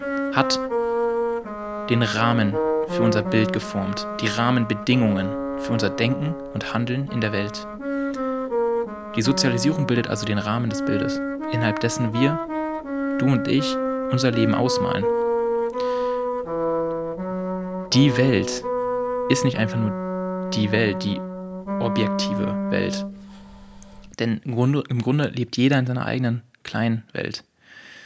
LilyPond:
\new Staff \with { instrumentName = "bassoon" } { \time 4/4 \tempo 4 = 83 cis'8 c'8 ais4 gis4 cis8 dis8 | f8 fis8 gis4.~ gis16 cis4~ cis16~ | cis4.~ cis16 gis4 cis'8 c'8 ais16~ | ais16 gis8 fis4 gis4 cis'4 dis'16~ |
dis'8. e'8 dis'8 cis'4 c'4 cis'16~ | cis'16 b8 ais4 b4 e4 fis16~ | fis8. b,4 b4~ b16 fis4~ | fis2 g2 | }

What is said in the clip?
hat den Rahmen für unser Bild geformt, die Rahmenbedingungen für unser Denken und Handeln in der Welt. Die Sozialisierung bildet also den Rahmen des Bildes, innerhalb dessen wir du und ich, unser Leben ausmalen. Die Welt ist nicht einfach nur die Welt, die objektive Welt. Denn im Grunde, im Grunde lebt jeder in seiner eigenen kleinen Welt.